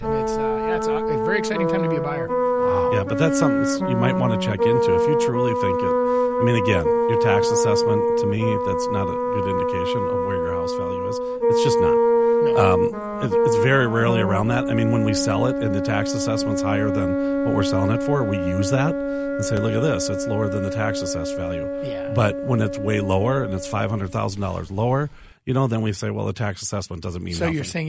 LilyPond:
\new Staff \with { instrumentName = "bassoon" } { \time 4/4 \tempo 4 = 79 a2 e4 b4 | cis'4 fis4 ais4 b4~ | b4 ais2 b4~ | b2. ais4~ |
ais4 gis8 ais8 gis8 fis8 cis'4~ | cis'1~ | cis'1~ | cis'1 | }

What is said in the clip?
And it's uh, yeah, it's a, a very exciting time to be a buyer. Wow yeah, but that's something you might want to check into if you truly think it. I mean, again, your tax assessment to me that's not a good indication of where your house value is. It's just not. No. Um, it, it's very rarely around that. I mean, when we sell it and the tax assessment's higher than what we're selling it for, we use that and say, "Look at this, it's lower than the tax assessed value." Yeah. But when it's way lower and it's five hundred thousand dollars lower, you know, then we say, "Well, the tax assessment doesn't mean So nothing." you're saying